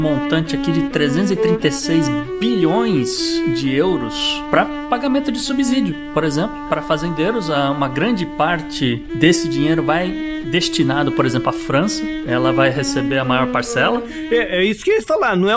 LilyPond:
\new Staff \with { instrumentName = "viola" } { \time 4/4 \tempo 4 = 132 d'4 cis'4 b4 a8 cis'8 | d'4 fis'2 e'4 | d'1 | cis'4 d'2.~ |
d'1 | e'2 dis'4 e'4~ | e'2 dis'4 e'4 | cis'4 b4 ais4 dis'4 | }